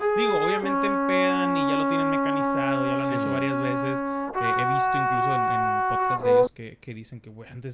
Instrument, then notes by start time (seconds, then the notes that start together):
trombone
0.00 G#4
0.62 C#4
4.34 F#4
6.20 B3